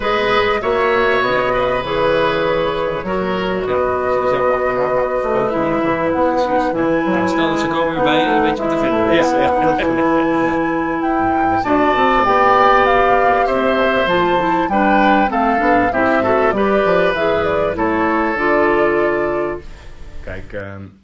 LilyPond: <<
  \new Staff \with { instrumentName = "flute" } { \time 4/4 \tempo 4 = 98 dis''4 e''4 dis''4 cis''4~ | cis''2 dis''2~ | dis''4 e''4 fis''4 gis''4~ | gis''4 fis''4 e''4 fis''4 |
gis''2 g''4 a''4 | g''4 f''4 e''4 a''4 | g''4 f''4 e''4 d''4 | e''8 d''8 cis''4 d''2 | }
  \new Staff \with { instrumentName = "oboe" } { \time 4/4 b'4 cis''4. b'4.~ | b'4 ais'4 b'2~ | b'1~ | b'1~ |
b'2. d''4~ | d''2 c''2 | b'4 a'4 g'8 a'8 b'4~ | b'4 a'2. | }
  \new Staff \with { instrumentName = "clarinet" } { \time 4/4 gis'4 fis'2 gis'4~ | gis'4 fis'2.~ | fis'4 e'4. dis'8 e'4~ | e'4 dis'4 e'4. dis'8 |
e'2. fis'4 | g'2. f'8 e'8 | d'4 c'8 d'8 e'8 fis'8 g'4 | gis'4 e'4 f'2 | }
  \new Staff \with { instrumentName = "bassoon" } { \time 4/4 gis4 ais4 b4 e4~ | e4 fis4 b2~ | b8 a8 gis8 e8 b4 e8 fis8 | gis8 e8 b8 a8 gis8 a8 b4 |
e2 e'4 d'8 c'8 | b2 c'4 f4 | g4 a8 b8 c'4 g8 f8 | e4 a4 d2 | }
>>